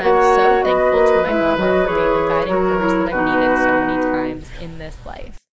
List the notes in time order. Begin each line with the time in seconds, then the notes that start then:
0.00 A#3 F#4 C#5 F#5
0.63 B3 B4 D#5
0.91 A#3
1.25 G#3 E4 E5
1.57 F#3 F#4 D#5
1.84 E3 G#4 C#5
2.47 F#3 F#4 A#4
2.78 E4
3.08 B2 D#4 F#4 B4